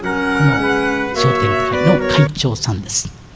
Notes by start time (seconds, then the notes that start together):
0.00 F#3 C#4 A#4 F#5
0.57 G#3 B4
1.11 A#3 F#4 C#5 E5
1.71 B3 B4 D5
1.99 A#4 C#5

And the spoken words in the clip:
この商店会の会長さんです。